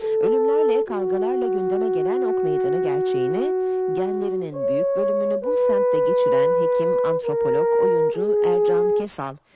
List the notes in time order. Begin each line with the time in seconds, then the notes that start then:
0.00 A4
0.87 F#4
4.52 C#5
5.42 B4
7.23 A#4
8.13 G#4